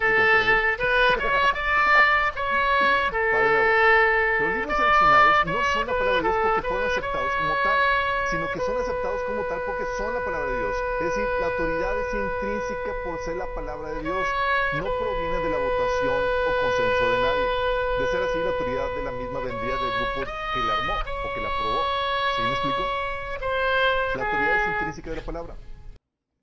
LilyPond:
\new Staff \with { instrumentName = "oboe" } { \time 4/4 \tempo 4 = 77 a'4 b'8 cis''8 d''4 cis''4 | a'2 d''4 cis''8 b'8 | a'8 b'8 cis''2 b'4~ | b'1~ |
b'2 cis''4 b'4~ | b'1~ | b'4 cis''4 dis''4 cis''4~ | cis''2 c''4 gis'4 | }